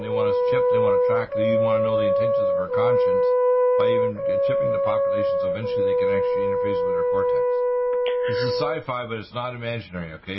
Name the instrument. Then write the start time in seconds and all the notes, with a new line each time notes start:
horn
0.00 B4
1.28 C#5
2.68 B4
4.15 C#5
5.60 B4